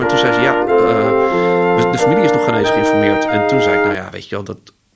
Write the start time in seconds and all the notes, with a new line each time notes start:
0.00 A#3 D4 F4 A#4
0.67 A3 C4 F5
0.99 G4
1.30 F3 A4
1.97 A#3 D4 A#4
2.63 D#4 G5
3.28 G#4 F5